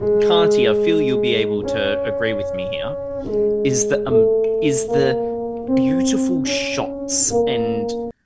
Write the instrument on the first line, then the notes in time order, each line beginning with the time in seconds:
tuba
0.00 G#3
1.63 C#4
3.26 G#3
4.08 A3
4.88 A#3
5.67 C4
6.45 C#4
7.30 A#3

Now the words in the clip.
Carty, I feel you'll be able to agree with me here, is the um is the beautiful shots and